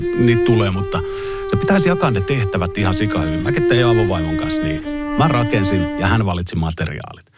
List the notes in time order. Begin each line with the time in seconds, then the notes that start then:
0.00 F4
0.72 G4
2.76 D#4
3.44 F4
4.12 D#4
4.84 D4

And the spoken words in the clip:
niitä tulee, mutta se pitäisi jakaa ne tehtävät ihan sikahyvin. Mäkin tein avovaimon kanssa niin. Mä rakensin ja hän valitsi materiaalit.